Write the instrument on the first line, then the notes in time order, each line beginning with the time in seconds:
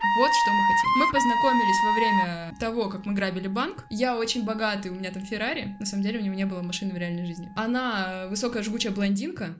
trumpet
0.00 A#5
0.83 C6
1.14 A#5
2.26 G#5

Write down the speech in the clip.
Вот что мы хотим. Мы познакомились во время того, как мы грабили банк. Я очень богатый, у меня там Феррари. На самом деле у него не было машины в реальной жизни. Она высокая жгучая блондинка.